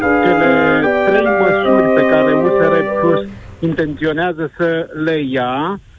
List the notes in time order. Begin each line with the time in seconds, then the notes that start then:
0.00 D4 G#4 B4 F5
0.42 C4 C5
0.81 B3 G4 D5 G5
1.22 G3 F5
1.62 C4 C5 D#5
2.44 G3 D5
2.86 B4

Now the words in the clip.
cele trei măsuri pe care USR Plus intenționează să le ia,